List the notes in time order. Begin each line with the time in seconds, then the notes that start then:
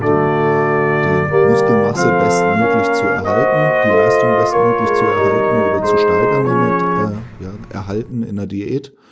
0.00 D3 A3 F#4 D5
1.28 G3 A#3 G4
1.94 F3 C4 A4 F5
2.57 A#3 C#4 A#4
3.24 F#4 C5 D#5
3.88 A3 F4
4.51 A#3 A#4 C#5
4.83 G#3
5.15 G3 D#4
5.81 G#3 G#4 C5
6.44 F3 C#4 C#5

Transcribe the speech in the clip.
Den, die Muskelmasse bestmöglich zu erhalten, die Leistung bestmöglich zu erhalten oder zu steigern in der, äh, ja, erhalten in der Diät